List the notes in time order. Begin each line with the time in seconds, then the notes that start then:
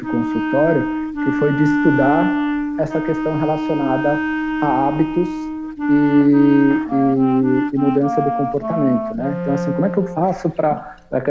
0.00 D#4
1.13 D4
2.87 D#4
5.77 D4
6.29 D#4
6.86 A#3
7.14 C4
7.41 D4
7.74 C4
7.98 A#3
8.58 A3
9.15 F3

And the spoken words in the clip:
o consultório, que foi de estudar essa questão relacionada a hábitos e, e, e, mudança do comportamento, né? Então, assim, como é que eu faço para que